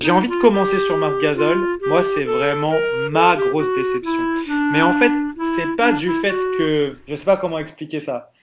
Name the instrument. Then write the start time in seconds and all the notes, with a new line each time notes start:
clarinet
0.00 D#4
0.27 F4
0.50 G4
1.34 F4
1.79 G4
2.23 A4
2.68 A#4
3.12 A4
3.35 G4
3.55 F#4
4.01 E4
4.45 D4
5.35 E4
5.78 D4
6.04 E4
6.25 F#4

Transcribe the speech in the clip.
J'ai envie de commencer sur Marc Gasol. Moi, c'est vraiment ma grosse déception. Mais en fait, c'est pas du fait que, je sais pas comment expliquer ça.